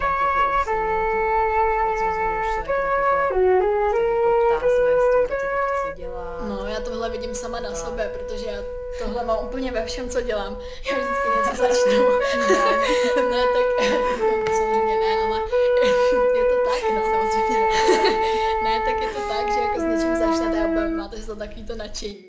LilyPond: \new Staff \with { instrumentName = "flute" } { \time 4/4 \tempo 4 = 91 cis''4 a'2. | cis''4 fis'8 gis'8 ais'4 b'4 | cis''4 b'2.~ | b'1~ |
b'8 cis''4 b'4 cis''4 b'8~ | b'4. a'2 b'8~ | b'4. a'2~ a'8~ | a'4 gis'4 e'2 | }